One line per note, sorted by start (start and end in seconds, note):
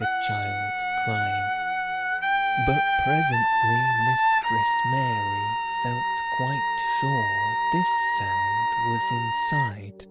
0.00 2.21 F#5
2.21 3.31 G5
3.31 4.42 A5
4.43 9.71 A#5